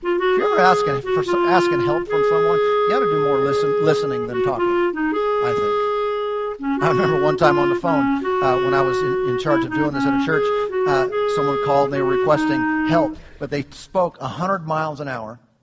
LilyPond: \new Staff \with { instrumentName = "clarinet" } { \time 4/4 \tempo 4 = 146 f'8 fis'8 gis'4. fis'8 f'4~ | f'4 gis'2.~ | gis'2~ gis'8 fis'8 f'4 | dis'8 gis'2.~ gis'8 |
cis'8 fis'4. f'4 cis'4 | fis'2. e'8 dis'8 | cis'4 gis'4 fis'4 gis'4~ | gis'4 fis'4 dis'2 | }